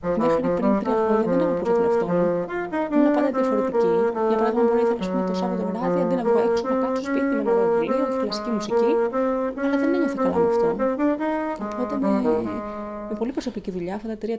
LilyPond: \new Staff \with { instrumentName = "bassoon" } { \time 4/4 \tempo 4 = 145 f8 e8 f8 g8 a4 f4 | ais4 f4 f'8 dis'8 d'4 | c'4 ais4 a4 ais4 | fis2 f4 ais4 |
c'4 cis'4 ais4 c'4 | gis4 ais4 c'4 cis'4~ | cis'8 c'8 ais4 c'8 d'8 dis'4 | gis4 g8 dis8 gis2 | }